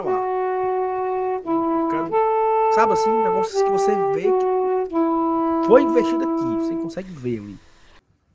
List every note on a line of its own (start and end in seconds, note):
0.00 1.40 F#4
1.41 2.09 E4
2.09 3.48 A4
3.49 4.19 G4
4.19 4.87 F#4
4.87 6.96 E4